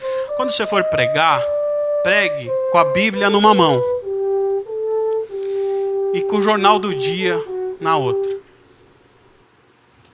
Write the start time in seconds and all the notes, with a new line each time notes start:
0.00 C5
0.28 D5
0.62 D#5
1.27 D5
2.45 C5
3.12 B4
3.26 A4
3.43 B4
4.02 G4
4.65 A4
5.29 G4
6.53 F#4
6.86 G4
7.18 A4
7.45 F#4
7.80 G4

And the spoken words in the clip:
quando você for pregar, pregue com a Bíblia numa mão e com o jornal do dia na outra.